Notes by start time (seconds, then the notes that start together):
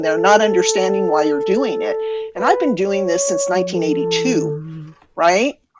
0.00 A4
2.35 B4
2.83 C#5
3.72 A4